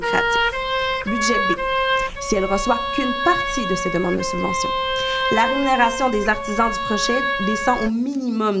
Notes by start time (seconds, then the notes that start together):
0.01 A#4
0.52 C5
1.05 C#5
1.56 C5
2.15 C#5
4.18 C5
6.31 C#5